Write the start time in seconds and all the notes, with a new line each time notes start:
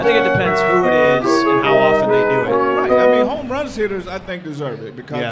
0.00 A#3 C#4 C#5 F#5
0.40 F#3 F#4 A#4 E5
0.82 B3 B4 D#5
1.20 E4 G4 A#4 C#5
1.43 G#4
1.63 G3 D#4 A#4 D#5
2.03 G#3 G#4 B4
2.46 A#3 C#4 F#4 C#5
2.87 B3 D#5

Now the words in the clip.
I think it depends who it is and how often they do it. Right. I mean, home runs hitters, I think, deserve it because Yeah.